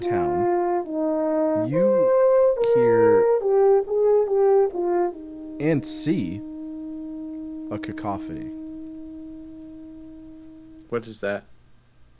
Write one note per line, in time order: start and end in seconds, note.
0.00 0.84 F4
0.84 1.69 D#4
1.71 2.56 C5
2.56 3.40 A#4
3.40 3.83 G4
3.86 4.27 G#4
4.27 4.69 G4
4.73 5.12 F4
5.12 10.90 D#4